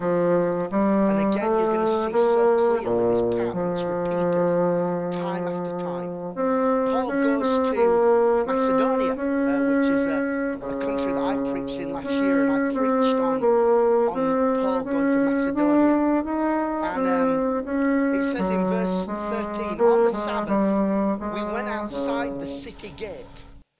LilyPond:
\new Staff \with { instrumentName = "bassoon" } { \time 4/4 \tempo 4 = 85 f4 g4 a4 ais4 | ais,4 f2.~ | f4 c'4 cis'8 c'8 ais4 | c'4 cis'2 cis4~ |
cis4 cis'4 c'4 ais4 | c'4 cis'4 d'4 dis'4 | c'4 cis'4 fis4 gis4 | ais8 gis8 g4 gis4 cis4 | }